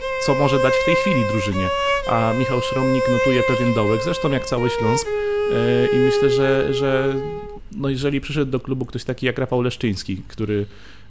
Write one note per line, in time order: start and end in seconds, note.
0.00 1.51 C5
1.53 2.02 C#5
2.02 4.54 C5
4.57 5.04 A#4
5.04 7.56 G#4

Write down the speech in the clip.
co może dać w tej chwili drużynie. A Michał Szromnik notuje pewien dołek, zresztą jak cały Śląsk i myślę, że, że no jeżeli przyszedł do klubu ktoś taki jak Rafał Leszczyński, który e,